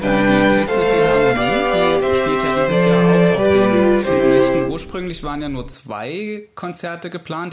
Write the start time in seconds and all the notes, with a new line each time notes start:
0.00 G3 D4 B4 G5
0.66 A3 A4 C5 F5
1.35 B3 G4 D5
2.02 C4 C5 E5
2.67 F3 A4 D5
3.35 G3 G4 B4
3.70 F4
4.03 C3 E4 G4 C5